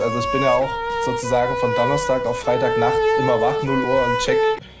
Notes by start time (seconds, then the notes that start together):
0.00 C#5
0.63 A#4
1.22 B4
2.43 A4
3.65 B4
4.26 A4